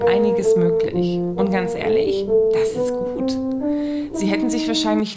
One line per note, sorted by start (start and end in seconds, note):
0.00 0.42 A#3
0.42 0.88 A3
0.93 1.36 F3
1.36 1.81 A#3
1.83 2.04 A3
2.04 2.27 G3
2.27 2.73 A3
2.74 3.17 B3
3.17 3.60 C4
3.60 4.06 D4
4.13 5.00 D#4